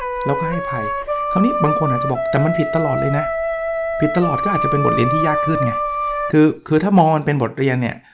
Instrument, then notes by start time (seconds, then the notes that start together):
flute
0.00 B4
0.51 C#5
1.06 D5
2.13 E5
4.21 D5